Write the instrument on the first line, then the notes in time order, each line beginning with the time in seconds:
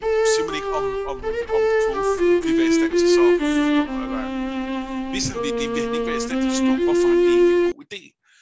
viola
0.02 A4
0.47 G4
1.22 A4
1.33 A#4
1.48 A4
1.93 G4
2.18 F4
2.42 E4
2.91 F4
3.39 D4
3.86 C4
5.34 A#3
6.29 C4
6.77 F4